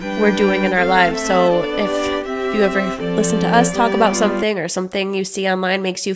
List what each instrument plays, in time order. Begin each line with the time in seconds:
0.00 cello G3, viola D4, violin B4 G5
0.74 cello A3, viola C4, violin A4 F5
1.13 violin E5
1.50 cello B3, viola D4, violin D5
1.85 violin G4
2.24 cello C4, viola C4, violin E5
2.97 cello F3, violin A4 D5
3.72 cello G3, viola B3, violin G4
4.11 violin F4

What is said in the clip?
we're doing in our lives. So if you ever listen to us talk about something or something you see online makes you